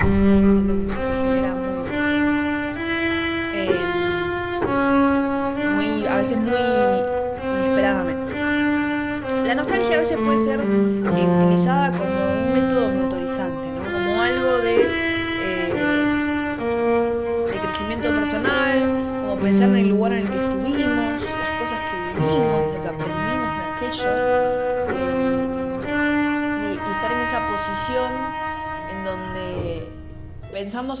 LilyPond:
\new Staff \with { instrumentName = "double bass" } { \time 4/4 \tempo 4 = 65 g4 c'4 d'4 e'4 | f'4 cis'4 d'8 c'8 b4 | c'4 d'4 c'8 ais8 a8 g8 | f4 c'2 f'4 |
e'4 d'4 ais4 dis'8 d'8 | c'4 g4 c'8 d'8 dis'4 | dis4 dis'4 b4 c'4 | d'4 dis'2. | }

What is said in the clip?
¿no? Es algo como que se genera muy... Em, muy a veces muy inesperadamente. La nostalgia a veces puede ser eh, utilizada como un método motorizante, ¿no? Como algo de, eh, de crecimiento personal, como pensar en el lugar en el que estuvimos, las cosas que vivimos, lo que aprendimos de aquello, em, y, estar en esa posición en donde pensamos